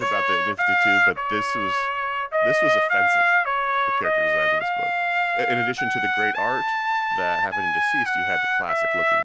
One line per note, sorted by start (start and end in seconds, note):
0.00 0.57 C#5
0.57 1.15 F5
1.15 2.31 C#5
2.31 2.89 D#5
2.89 3.45 F5
3.45 4.02 C#5
4.03 4.60 D#5
4.60 5.75 F5
5.76 6.33 F#5
6.33 7.49 A5
7.50 8.05 G#5
8.05 8.63 F#5
8.68 9.23 E5